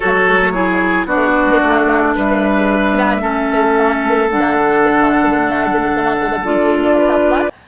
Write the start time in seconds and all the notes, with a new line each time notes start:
0.00 F#3 F#4 A4 C#5
0.53 E4 G#4
1.05 B3 D4 F#4 D5
1.62 A3
2.15 G3 B4 E5
3.21 A3 C#4 A4
4.29 D3 D4 F#5
6.43 D4 F4 D5
6.97 B4